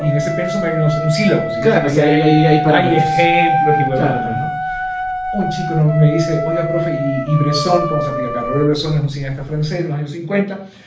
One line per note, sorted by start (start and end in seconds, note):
0.00 1.94 E5
1.98 2.93 F#5
2.93 3.89 G5
3.89 5.82 F#5
5.85 7.26 E5
7.26 8.71 D5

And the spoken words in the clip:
Y en ese penso me hay unos, un sílabo. Claro, hay, hay, hay, hay, ejemplos y huevadas, ¿no? Un chico me dice, oiga, profe, ¿y, y Bresson cómo se aplica acá? Robert Bresson es un cineasta francés de los años 50